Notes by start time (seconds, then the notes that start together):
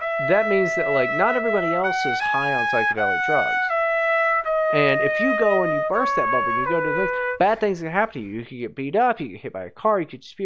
0.00 E5
1.83 F#5
2.20 G#5
2.96 F#5
3.69 E5
4.44 D#5
5.93 C#5
6.65 B4